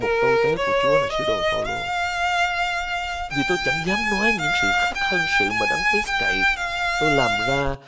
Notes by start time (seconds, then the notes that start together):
0.01 A#4
0.56 C#5
1.10 D#5
1.64 F5
3.30 G5
3.87 G#5
4.38 F5
4.94 G5
5.49 G#5
6.06 G5
6.56 F5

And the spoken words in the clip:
một tôi tớ của Chúa là sứ đồ Phaolô. Vì tôi chẳng dám nói những sự khác hơn sự mà Đấng Christ cậy tôi làm ra